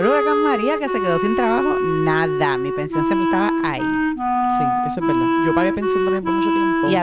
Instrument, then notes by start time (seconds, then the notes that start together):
clarinet
0.00 G#4
0.84 F#4
2.89 E4
3.75 D#4
4.15 B3
4.97 E4
5.78 F#4
6.22 E4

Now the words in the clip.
el huracán María, que se quedó sin trabajo, nada. Mi pensión siempre estaba ahí. Sí, eso es verdad. Yo pagué pensión también por mucho tiempo. Y a